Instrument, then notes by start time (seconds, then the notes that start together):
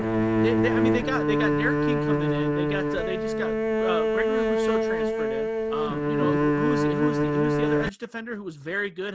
cello
0.00 A2
1.00 D3
2.97 A3
5.90 D3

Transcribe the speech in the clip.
time. They, they, I mean, they got they got D'Eriq King coming in. They got uh, they just got uh, Gregory Rousseau transferred in. Um, you know, Mm-hmm. who was the, who was the who's the other edge defender who was very good,